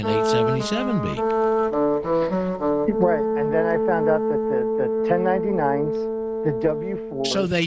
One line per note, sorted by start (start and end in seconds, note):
0.02 0.58 A3
0.58 1.15 G#3
1.15 1.70 A3
1.70 1.99 D3
2.03 2.29 E3
2.29 2.58 F#3
2.59 2.87 D3
2.87 7.48 A3